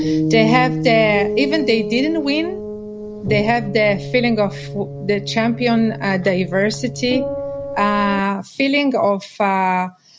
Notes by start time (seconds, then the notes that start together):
0.00 D#3
1.08 G#3
3.27 C#3
7.10 C#4